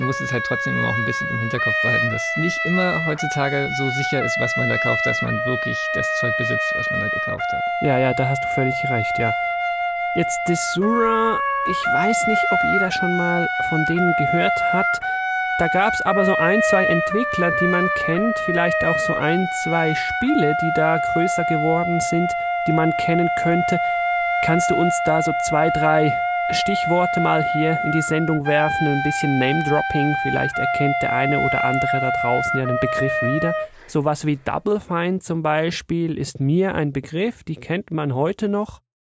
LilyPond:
\new Staff \with { instrumentName = "trumpet" } { \time 4/4 \tempo 4 = 57 cis''4. dis''8 e''4 fis''4 | e''4 dis''2 f''4~ | f''2~ f''16 cis''4 f''8.~ | f''16 fis''4 f''4 fis''4 dis''8.~ |
dis''16 d''4 dis''4 fis''4 f''8.~ | f''1~ | f''2. g''4~ | g''4 f''2 dis''4 | }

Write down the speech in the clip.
muss es halt trotzdem immer auch ein bisschen im Hinterkopf behalten, dass nicht immer heutzutage so sicher ist, was man da kauft, dass man wirklich das Zeug besitzt, was man da gekauft hat. Ja, ja, da hast du völlig recht, ja. Jetzt Desura, ich weiß nicht, ob jeder schon mal von denen gehört hat. Da gab es aber so ein, zwei Entwickler, die man kennt, vielleicht auch so ein, zwei Spiele, die da größer geworden sind, die man kennen könnte. Kannst du uns da so zwei, drei Stichworte mal hier in die Sendung werfen, ein bisschen Name-Dropping, vielleicht erkennt der eine oder andere da draußen ja einen Begriff wieder. Sowas wie Double Fine zum Beispiel ist mir ein Begriff, die kennt man heute noch.